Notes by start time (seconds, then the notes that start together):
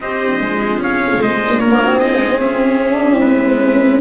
0.00 C4 G4 C5 D#5
0.39 G#3 G#4
0.78 C#4 C#5 F5
1.21 G#3 C5 D#5
1.59 A#3 A#4 C#5
1.79 F#4
1.98 C4 G#4 D#5
2.04 E4
2.19 D#4
2.40 C#4 E5
3.20 G#3 B3 B4